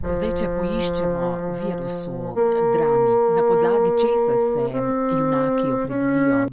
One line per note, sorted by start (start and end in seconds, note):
0.02 2.34 F3
2.34 4.69 A#3
4.72 5.88 C4
5.88 6.47 C#4